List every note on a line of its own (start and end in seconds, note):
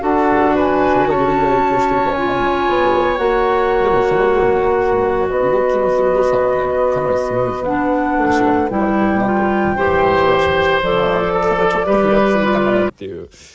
0.00 1.07 D4
0.00 2.11 F#4
0.00 0.55 A4
0.00 0.55 F#5
0.55 1.07 B4
0.55 1.09 G#5
1.08 2.66 C#4
1.08 5.29 C#5
1.08 2.13 A5
2.13 3.17 F4
2.13 3.17 G#5
2.68 3.18 B3
3.17 5.29 A#3
3.17 7.64 F#4
3.17 5.28 F#5
5.29 8.17 B3
5.29 9.76 B4
5.29 7.64 D#5
7.64 8.69 D4
7.64 8.69 F#5
8.17 8.70 A3
8.69 9.75 G3
8.69 9.22 E4
8.69 10.80 G5
9.24 9.77 F4
9.76 10.81 E3
9.76 10.82 G4
9.76 11.32 C5
10.82 11.86 F3
10.82 11.85 A4
10.82 12.90 D5
11.32 11.85 A4
11.85 12.90 G3
11.85 12.38 G4
11.85 12.90 B4
12.42 12.90 F4